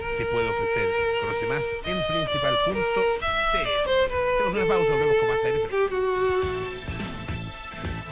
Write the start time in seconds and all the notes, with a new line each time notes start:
0.00 A#4
1.83 D#5
2.27 D5
2.73 A#4
3.21 E5
3.64 D5
3.86 C5
4.08 B4
4.55 A4
5.71 G4
5.90 F#4